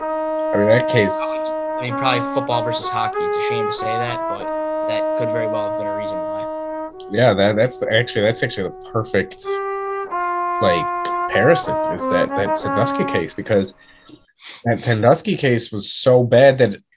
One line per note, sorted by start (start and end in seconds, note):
0.00 1.87 D#4
1.87 2.49 C#4
2.49 2.81 D#4
2.82 3.13 F#4
3.13 3.76 G#4
3.78 4.08 F#4
4.08 4.39 E4
4.40 6.92 D#4
6.92 9.44 F#4
9.44 10.07 G4
10.11 11.31 F4
11.31 11.63 F#4
11.65 11.97 D#4
11.97 12.28 C4
12.28 12.43 C#4
12.44 12.60 D#4
12.61 13.24 C#4